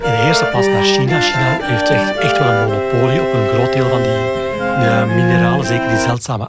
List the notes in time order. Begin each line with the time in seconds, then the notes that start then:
0.00 A#3 A#4 D5 F5
0.25 A3
0.53 G3 G4 A#5
1.05 D4 F4 F5 A5
1.32 C4 E4
1.60 A#3 D4 D5 G5
1.89 G3
2.14 A3 G4 F5
2.42 B3
2.67 C4 C5 E5
4.51 G#3
4.57 C4 F5
4.82 G3
5.07 F3 F4 G#5
5.60 C4 E4 G5
5.90 A#4